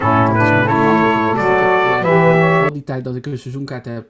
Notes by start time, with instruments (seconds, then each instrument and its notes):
0.00 double bass A2, saxophone C#4 E4, trumpet A4
0.34 saxophone D4, trumpet B4
0.63 double bass A3, saxophone E4 A4, trumpet C#5
1.36 double bass F#3, saxophone F#4, trumpet D5
2.01 double bass E3, saxophone G4 B4, trumpet E5
2.39 saxophone C#5